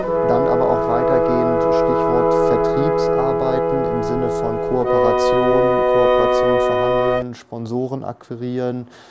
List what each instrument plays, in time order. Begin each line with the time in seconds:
0.00 bassoon E3, horn G#4, oboe B4, clarinet E5
4.80 bassoon B3, horn F#4, clarinet D#5